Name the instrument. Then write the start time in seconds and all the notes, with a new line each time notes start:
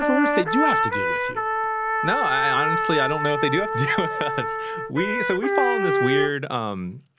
trumpet
0.00 D4
0.46 A4
0.90 B4
1.35 A4
4.95 B4
5.42 G4